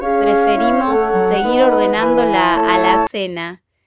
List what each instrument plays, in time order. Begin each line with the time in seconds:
0.00 bassoon C#4, horn G#4, flute C#5 F5
0.53 horn E4
0.84 bassoon A3, horn A4, flute F#5
1.12 bassoon F#3
1.40 bassoon B3, horn D#4, flute B4
1.95 bassoon E3, horn E4, flute G#5
2.53 bassoon A3, flute C#5 A5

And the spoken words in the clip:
preferimos seguir ordenando la alacena,